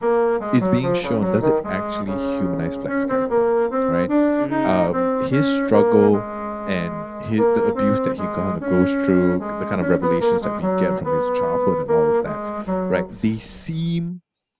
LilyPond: \new Staff \with { instrumentName = "bassoon" } { \time 4/4 \tempo 4 = 147 ais4 gis8 fis8 f8 cis8 fis8 dis8 | gis4 cis2 cis'8 c'8 | ais4 c'4 d'4 dis'4 | c'4 cis'4 ais4 gis4~ |
gis2 ais4 c'4 | gis4 cis'2 gis4 | cis'8 b8 ais8 gis8 fis4 b4~ | b4 ais4 gis4 fis4 | }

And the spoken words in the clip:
is being shown does it actually humanize Fleck's character, right? Mm, Um, his struggle and his, the abuse that he kind of goes through, the kind of revelations that we get from his childhood and all of that, right? They seem